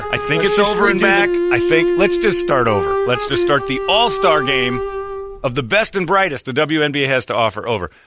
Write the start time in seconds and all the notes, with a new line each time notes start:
0.00 G#4
0.85 F4
2.66 G4
3.12 G#4
3.32 F4
3.57 G4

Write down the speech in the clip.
It's, I think Let's it's over and redo the- back. I think let's just start over. Let's just start the All Star game of the best and brightest the WNBA has to offer over.